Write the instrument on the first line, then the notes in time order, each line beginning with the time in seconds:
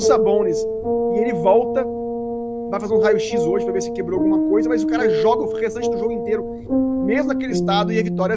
tuba
0.00 A3
0.83 A#3
2.90 A3
3.30 A#3
4.16 D#4
4.98 A3
5.80 A#3
6.69 C4
7.50 F3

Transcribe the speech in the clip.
Sabonis. E ele volta, vai fazer um raio-x hoje para ver se quebrou alguma coisa, mas o cara joga o restante do jogo inteiro, mesmo naquele estado, e a vitória